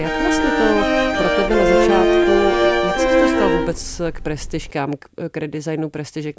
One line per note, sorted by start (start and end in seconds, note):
0.00 0.39 D#4
0.00 1.47 D#4
0.00 0.73 A#4
0.00 1.49 G5
0.42 0.77 D4
0.77 1.13 C4
0.77 1.13 D#5
1.14 1.48 A#3
1.14 1.50 D5
1.47 2.21 A3
1.47 2.93 F4
1.47 1.88 C5
1.47 1.86 F5
1.88 2.25 D#5
1.88 3.71 G5
2.23 2.94 A#3
2.23 2.96 D5
2.94 3.68 C4
2.94 3.70 E4
2.94 3.33 C5
3.33 3.70 A#4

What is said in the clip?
Jak vlastně to pro tebe na začátku, jak ses dostal vůbec k prestižkám, k, k redesignu prestižek?